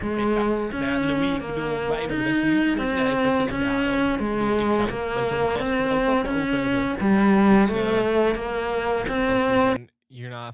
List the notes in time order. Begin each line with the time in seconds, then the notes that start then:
0.01 G#3
0.72 C#4
1.40 A#3
2.09 D#4
2.77 C4
3.50 C#4
4.19 G#3
4.89 A#3
5.59 C4
6.25 C#4
7.00 G3
7.68 A3
8.35 A#3
9.08 C4